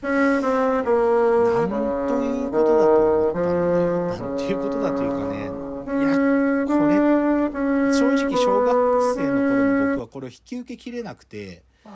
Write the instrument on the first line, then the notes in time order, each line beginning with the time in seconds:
bassoon
0.02 C#4
0.42 C4
0.84 A#3
1.68 C#3
2.51 D#3
3.33 F3
4.18 C#3
5.85 C#4
6.67 D4
7.52 C#4
8.31 B3
9.14 C#4